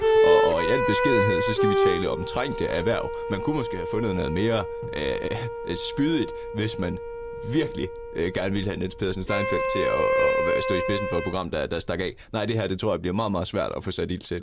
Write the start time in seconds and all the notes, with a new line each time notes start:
0.00 A4
0.56 B4
1.56 G4
2.05 A#4
9.28 C5